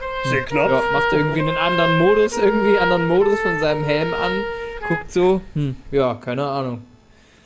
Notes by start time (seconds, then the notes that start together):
0.00 C5
0.50 A#4
1.37 C5
2.31 A#4
3.20 A4
3.67 A#4
4.80 G#4